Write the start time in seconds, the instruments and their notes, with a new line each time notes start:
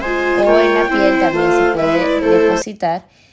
0.00 bassoon G#3, viola F4 C5, clarinet G#5
0.45 bassoon A#3, viola C#5, clarinet G5
0.89 bassoon C4, viola E4 C5
1.30 bassoon A3, viola F4, clarinet F5
1.74 viola E4 B4, clarinet E5
1.80 bassoon G#3
1.99 clarinet D5
2.20 bassoon A3, viola A4, clarinet C5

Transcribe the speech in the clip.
o en la piel también se puede depositar